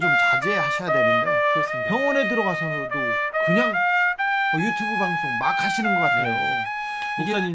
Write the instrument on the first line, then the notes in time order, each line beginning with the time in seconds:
trumpet
0.00 F5
0.41 D5
0.87 D#5
1.25 D5
1.66 D#5
2.90 D5
3.33 D#5
3.73 F5
4.17 G5
4.58 G#5
5.41 G5
5.83 F5
6.24 G5
6.65 G#5